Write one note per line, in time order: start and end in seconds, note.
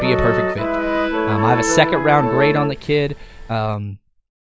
0.00 0.54 F#3
0.00 0.54 F#4
0.00 0.55 A4
0.00 0.56 D#5
0.56 1.10 G#3
0.56 2.73 E4
0.56 1.36 B4
0.56 0.81 E5
0.81 1.08 D#5
1.10 1.64 A3
1.10 1.66 C#5
1.36 1.90 A4
1.66 2.17 E3
1.66 2.20 B4
1.92 2.16 G#4
2.16 2.71 A3
2.16 2.70 A4
2.16 2.74 C#5